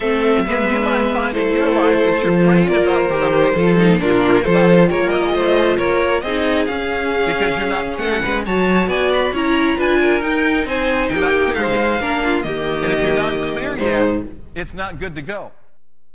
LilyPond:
<<
  \new Staff \with { instrumentName = "violin" } { \time 4/4 \tempo 4 = 135 e''2. c''4~ | c''2 d''8 c''4.~ | c''4 ais'4 c''4 cis''8 dis''8~ | dis''4 cis''4 dis''4 f''4~ |
f''2 fis''4 a''4 | gis''8 b''8 ais''4 gis''4 g''4 | gis''4 g''4 f''2 | dis''2. c''4 | }
  \new Staff \with { instrumentName = "violin" } { \time 4/4 a'4 b'2 a'4~ | a'2 ais'2 | a'4 f'4 a'4 ais'4 | c''4 ais'4 gis'2~ |
gis'2 a'8 b'8 cis''4 | d''4 cis''4 b'8 ais'4. | c''4 g'4 c''4 ais'8 f'8 | g'2. dis'4 | }
  \new Staff \with { instrumentName = "viola" } { \time 4/4 c'4 b2 e'4~ | e'4 f'2 g'4 | f'8 dis'8 d'4 f'2~ | f'2 dis'4 cis'4~ |
cis'2. fis'4~ | fis'4 e'4 f'4 dis'4~ | dis'2. d'4 | ais2. gis4 | }
  \new Staff \with { instrumentName = "cello" } { \time 4/4 a4 gis2 a4~ | a4 f4 ais4 dis4 | f4 ais,4 f4 ais4 | a4 ais4 c'4 cis'4~ |
cis'2 a8 gis8 fis4 | b4 cis'4 d'4 dis'4 | c'4 ais4 gis4 ais4 | dis2. gis,4 | }
>>